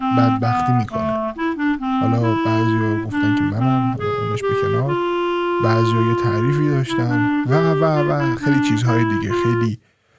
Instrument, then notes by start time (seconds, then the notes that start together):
clarinet
0.00 C4
0.40 B3
0.90 A3
1.35 E4
1.55 D4
1.78 C4
2.20 E4
3.09 D4
3.57 C4
3.96 G#4
4.39 G4
4.85 F4
6.85 E4
7.05 D4
7.47 G4
7.92 F4
8.16 E4
8.38 D4
8.83 E4
9.25 F4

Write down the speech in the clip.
بدبختی می‌کنه. حالا بعضیا گفتن که منم حالا اونش به کنار. بعضیا یه تعریفی داشتن و و و خیلی چیزهای دیگه. خیلی